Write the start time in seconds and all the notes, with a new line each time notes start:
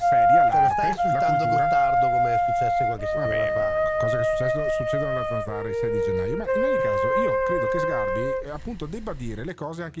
0.00 F5
0.50 G5
0.69 G#5
0.96 F5
2.98 D#5
5.46 A#4
6.46 C5